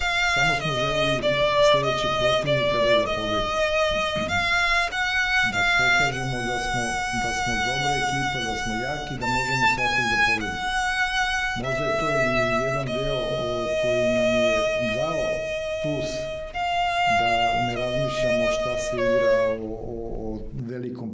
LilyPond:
\new Staff \with { instrumentName = "violin" } { \time 4/4 \tempo 4 = 98 f''4 dis''4 d''4 dis''4 | d''4 dis''2 f''4 | fis''4 f''4 fis''2~ | fis''2. a''4 |
gis''4 fis''2 e''4~ | e''4 dis''2.~ | dis''2. f''4~ | f''4 dis''2 cis''4 | }